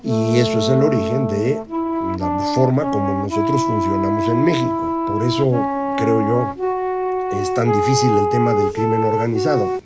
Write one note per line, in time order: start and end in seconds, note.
0.00 1.64 A3
1.66 2.17 E4
2.17 2.71 D4
2.76 3.27 C#4
3.27 5.45 E4
5.45 6.55 C#4
6.55 7.62 F#4
7.62 8.71 G#4
8.72 9.27 A4
9.29 9.79 F#4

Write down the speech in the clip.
Y eso es el origen de la forma como nosotros funcionamos en México. Por eso creo yo es tan difícil el tema del crimen organizado,